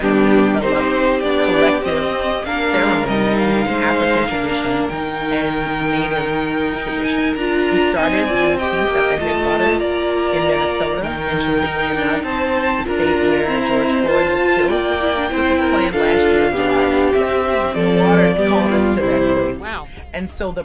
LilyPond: <<
  \new Staff \with { instrumentName = "violin" } { \time 4/4 \tempo 4 = 98 g'4 c''4 d''4 dis''4 | f''4 dis''8 f''2~ f''8 | g''2.~ g''8 gis''8 | ais''4 gis''4 g''4 a''4 |
ais''2 g''2 | a''4 ais''2 a''4 | g''2 f''2 | e''4 d''2 c''4 | }
  \new Staff \with { instrumentName = "violin" } { \time 4/4 d'4 g'2. | ais'2 c''4 ais'4~ | ais'1~ | ais'4 dis''8 d''8 dis''2 |
d''2 ais'2 | c''4 ais'4 c''2 | d''4 c''8 ais'8 a'4 g'4~ | g'4 a'4 g'8 f'8 e'4 | }
  \new Staff \with { instrumentName = "viola" } { \time 4/4 b4 dis'4 d'4 c'4 | d'4 dis'2 d'4 | dis'1 | f'4 dis'8 f'8 g'4 f'4~ |
f'2 dis'2~ | dis'4 f'4 c'4 f'4~ | f'8 e'16 d'16 e'4 f'4 d'4 | c'2 b4 g4 | }
  \new Staff \with { instrumentName = "cello" } { \time 4/4 g4 c'4 b4 c'4 | ais8 gis8 g4 gis4 ais4 | dis2. dis'4 | d'4 c'4. ais8 a4 |
ais2 dis4 dis'8 d'8 | c'4 d'4 e'4 f'4 | ais4 c'4 d'4 b4 | c'4 f4 g4 c4 | }
>>